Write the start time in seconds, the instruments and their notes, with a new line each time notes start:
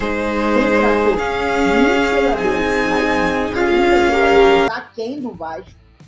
0.00 cello G#3, viola D#4, violin G#4 C5
1.17 viola C#4, cello C#4, violin F5
2.33 cello C4, viola D#4, violin G#5
3.53 cello C#4, viola F4, violin F5
4.12 viola G4, violin A#4